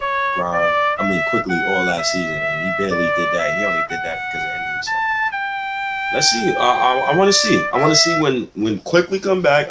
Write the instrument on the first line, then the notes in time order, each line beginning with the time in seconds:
trumpet
0.00 C#5
0.51 D5
0.97 E5
1.48 F#5
1.97 E5
2.90 D5
3.38 E5
3.89 F#5
4.86 A5
5.31 G5
7.24 D5
7.74 E5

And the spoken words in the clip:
Grimes. I mean, Quickley all last season, and he barely did that. He only did that because of injury. So let's see. I, I, I want to see. I want to see when when Quickley come back.